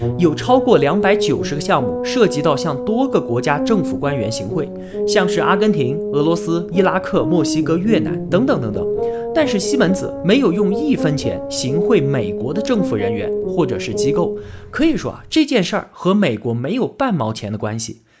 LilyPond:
\new Staff \with { instrumentName = "tuba" } { \time 4/4 \tempo 4 = 134 b,4 b8 ais8 gis4 fis4 | b1 | c'4 cis'4 fis4 gis4~ | gis2. cis'4 |
dis'4 cis8 dis8 f8 cis8 fis8 gis8 | ais4 b8 gis8 cis'4 fis8 gis8 | ais8 c'8 cis'4 gis2 | cis'8 c'8 ais8 gis8 fis4 gis4 | }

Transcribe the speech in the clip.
有超过两百九十个项目涉及到向多个国家政府官员行贿，像是阿根廷、俄罗斯、伊拉克、墨西哥、越南等等等等。但是西门子没有用一分钱行贿美国的政府人员或者是机构，可以说啊这件事儿和美国没有半毛钱的关系。